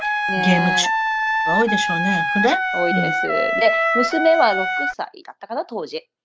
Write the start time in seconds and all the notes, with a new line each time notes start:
0.00 G#5
0.83 A5
1.66 G#5
2.49 F#5
3.28 E5
4.11 F#5